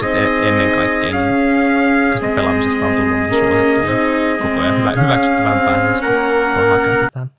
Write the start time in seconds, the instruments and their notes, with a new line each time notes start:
0.00 bassoon C4, viola D#4, trumpet G#4 D#5
1.09 viola C#4, bassoon C#4, trumpet F5
2.20 bassoon G#3, viola C4, trumpet D#5
3.29 bassoon A#3, viola C#4
3.83 bassoon C4, viola D#4
4.39 bassoon G#3, viola C4
4.94 bassoon C#4, viola C#4, trumpet F5
5.47 bassoon C4
6.01 bassoon A#3, trumpet A#4 F#5